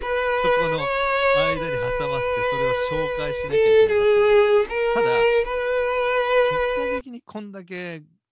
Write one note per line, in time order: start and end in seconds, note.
0.01 0.78 B4
0.78 1.55 C#5
1.55 3.50 B4
3.51 3.88 A4
3.88 4.66 G#4
4.69 5.44 A#4
5.44 7.00 B4